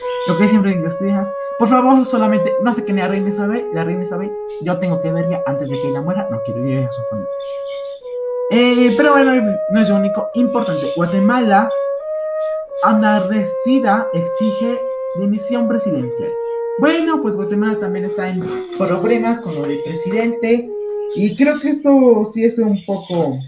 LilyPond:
\new Staff \with { instrumentName = "horn" } { \time 4/4 \tempo 4 = 90 b'4 cis''2 c''4 | gis'2. cis''4~ | cis''8 b'8 cis''2. | b'4 ais'4 dis''4. cis''8~ |
cis''8 c''8 cis''4 dis''4 cis''4 | c''2. cis''4 | ais'4. gis'2 fis'8 | f'4 ais'2 gis'4 | }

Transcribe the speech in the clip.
lo que siempre en los días. Por favor, solamente no sé qué la reina Isabel, la reina Isabel, yo tengo que ver ya antes de que ella muera, no quiero ir a su funeral. Eh, pero bueno, no es lo único importante. Guatemala, Anardecida exige dimisión presidencial. Bueno, pues Guatemala también está en problemas con lo del presidente. Y creo que esto sí es un poco